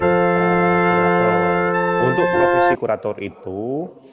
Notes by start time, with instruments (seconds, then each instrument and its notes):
0.00 tuba F3, trombone A4, horn C5, trumpet F5
1.73 trumpet A5
2.18 trombone C5
2.33 tuba F4, horn F5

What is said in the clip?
uh, kurator. Untuk profesi kurator itu